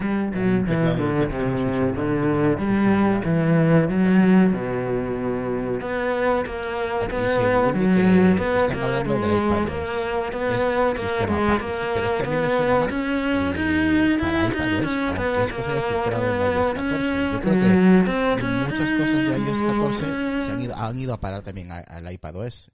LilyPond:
\new Staff \with { instrumentName = "cello" } { \time 4/4 \tempo 4 = 93 g8 fis8 e8 d8 c4 d4 | g4 e4 fis4 b,4~ | b,4 b4 ais4 b4 | fis4 b8 ais8 gis4 ais4 |
b4 ais8 gis8 ais4 b4 | cis'4 dis'4 e'8 dis'8 cis'8 b8 | ais4 b4 cis'4 fis4 | c'8 cis'8 dis'4 gis4 cis'4 | }